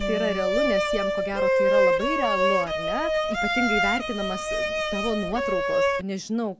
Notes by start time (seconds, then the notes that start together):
0.00 D5
1.35 C5
1.99 C#5
2.67 D#5
3.33 F5
3.99 D#5
5.35 C#5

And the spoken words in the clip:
mm. tai yra mm. realu, nes jiem ko gero tai yra labai realu, ar ne, ypatingai vertinamas tavo nuotraukos. Nežinau,